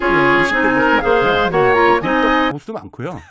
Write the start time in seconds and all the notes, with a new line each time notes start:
0.00 C#4 F4 G#4 C#5
0.51 C4 D#4 G#5
0.76 A#4
1.00 A#3 G#4 C5 F5
1.23 G#3
1.50 A#3 F#4 C#5 F#5
1.73 F4 A#5
2.01 C4 D#4 D#5 G#5